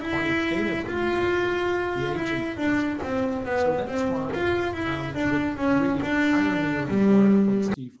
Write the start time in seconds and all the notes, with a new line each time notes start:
0.00 E4
0.86 F4
2.14 E4
2.56 D4
3.03 C4
3.45 B3
3.87 C4
4.33 F4
4.73 E4
5.14 D4
5.56 C#4
6.02 D4
6.88 G3